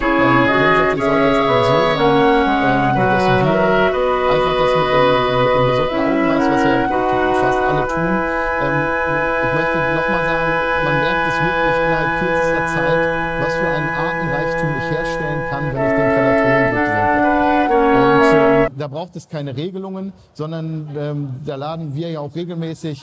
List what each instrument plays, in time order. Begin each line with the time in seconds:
0.00 bassoon C#3, clarinet E4, oboe G#4, flute C#5
0.45 clarinet F#4, flute D#5
0.96 bassoon C#4, clarinet G#4, oboe C#5, flute E5
1.47 bassoon B3
1.95 bassoon A#3, clarinet C#4, flute F#5
2.45 bassoon G#3
2.94 bassoon F#3, clarinet F#4, oboe B4
3.44 oboe A#4, flute E5
3.91 bassoon B3, oboe B4, flute D#5
5.89 bassoon C#4, clarinet E4, flute E5
6.38 oboe A#4, flute F#5
6.89 bassoon D#4, clarinet F#4, oboe B4
7.86 clarinet E4, bassoon E4, flute G#5
10.83 bassoon E3
15.74 bassoon C#4, oboe A4, flute E5
16.70 bassoon D4, clarinet D4, flute F#5
17.23 oboe B4
17.67 bassoon A#3, clarinet C#4, oboe C#5
18.19 flute E5